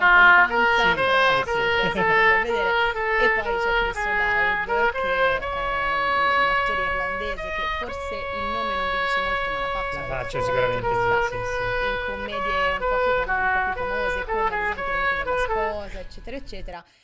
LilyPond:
\new Staff \with { instrumentName = "oboe" } { \time 4/4 \tempo 4 = 122 f'4 ais'4 c''4 ais'4 | a'4 ais'4 a'4 ais'4 | gis'4. ais'8 c''4 cis''4~ | cis''2. dis''4 |
cis''1~ | cis''4 b'4 ais'4 b'4~ | b'4 cis''4 b'4 fis'4 | b'4 a'8 gis'8 cis''4 b'8 a'8 | }